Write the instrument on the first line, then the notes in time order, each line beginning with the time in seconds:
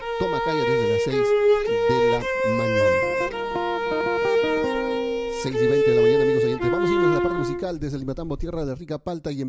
violin
0.00 A#4
1.11 G#4
1.66 A#4
2.21 C5
3.31 A#4
5.52 A4
6.59 F4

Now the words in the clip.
Tomacaya desde las 6 de la mañana. 6 y 20 de la mañana, amigos oyentes. Vamos a irnos a la parte musical desde Limatambo, tierra de rica palta, y en